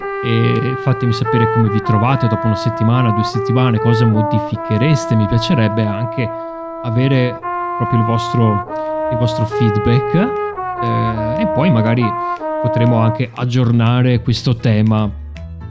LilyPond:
\new Staff \with { instrumentName = "trombone" } { \time 4/4 \tempo 4 = 145 g'2. a'4 | g'8 f'8 e'2 f'4 | g'4 a'4 d'4 e'4~ | e'1~ |
e'2 f'2~ | f'4 dis'2 gis'4~ | gis'4. fis'8 f'4 dis'4~ | dis'4 f'4 dis'2 | }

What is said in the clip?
e fatemi sapere come vi trovate dopo una settimana, due settimane, cosa modifichereste, mi piacerebbe anche avere proprio il vostro, il vostro feedback eh, e poi magari potremo anche aggiornare questo tema